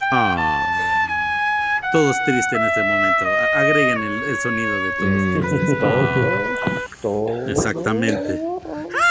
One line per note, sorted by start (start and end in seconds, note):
0.00 0.36 G5
0.36 1.08 A5
1.08 1.80 G#5
1.82 2.54 F#5
2.54 3.25 E5
3.25 3.96 D#5
3.96 5.40 C#5
5.42 6.86 B4